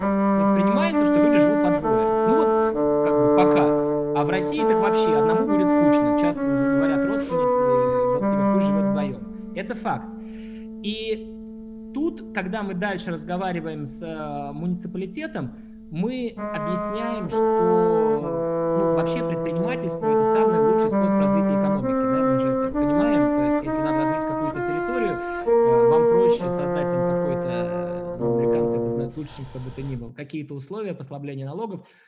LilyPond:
\new Staff \with { instrumentName = "bassoon" } { \time 4/4 \tempo 4 = 66 g4 d'4 a4 d4~ | d4 a4 d'4 cis'4 | b4 g4 a2~ | a1~ |
a2 gis4 a4 | e2 a4 g4 | c'4 d'4 dis'4 f'4 | ais4 f2 ais,4 | }